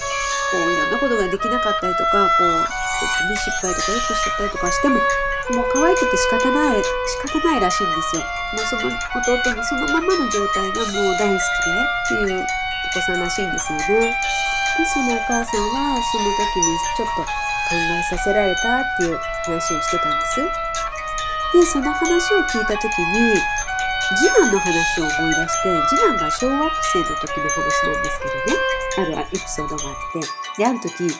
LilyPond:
\new Staff \with { instrumentName = "oboe" } { \time 4/4 \tempo 4 = 66 cis''4. dis''8 e''4 fis''4 | dis''4 cis''4 b'2 | dis''4 f''4 fis''8 f''8 dis''4 | f''4. fis''4. g''4~ |
g''4 ais''2 gis''4 | fis''4 e''2 dis''4 | fis''4 gis''4 fis''4 gis''8 fis''8 | e''4 dis''4 cis''4 c''4 | }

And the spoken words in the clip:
こういろんなことができなかったりとかこうちょっとね失敗とかよくしちゃったりとかしてももう可愛くて仕方ない仕方ないらしいんですよ。もうその弟のそのままの状態がもう大好きでっていうお子さんらしいんですよね。でそのお母さんはその時にちょっと考えさせられたっていう話をしてたんです。でその話を聞いた時に次男の話を思い出して次男が小学生の時の話なんですけどねあるエピソードがあってである時